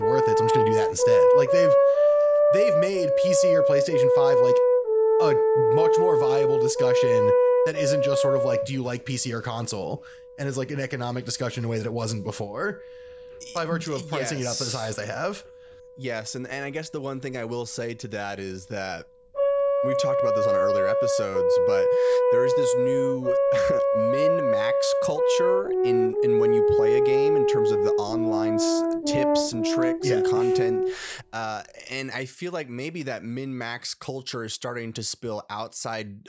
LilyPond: \new Staff \with { instrumentName = "horn" } { \time 4/4 \tempo 4 = 62 a'4 b'8 cis''8 d''4 cis''4 | b'4 a'2 b'4 | cis''4 b'2.~ | b'1~ |
b'1 | cis''2 b'2 | cis''2 b'8 fis'8 gis'4~ | gis'4 e'4 d'8 e'8 fis'4 | }